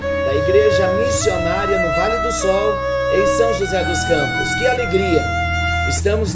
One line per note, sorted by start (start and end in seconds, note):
0.00 1.20 C#5
1.21 2.41 E5
2.41 3.61 C#5
3.61 4.77 F#5
4.77 5.97 F5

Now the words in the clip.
da Igreja Missionária no Vale do Sol, em São José dos Campos. Que alegria! Estamos